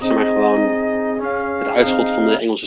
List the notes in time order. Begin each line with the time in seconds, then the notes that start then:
0.00 C4 D#4 G#4 D#5
1.17 C#4 F5
1.80 C4 D#4